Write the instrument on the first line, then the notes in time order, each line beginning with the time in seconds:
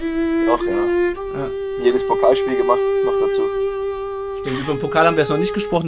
viola
0.00 E4
0.59 F4
1.15 G4
4.63 G#4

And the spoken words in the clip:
doch, ja. ja. Jedes Pokalspiel gemacht, noch dazu. Stimmt, über den Pokal haben wir jetzt noch nicht gesprochen.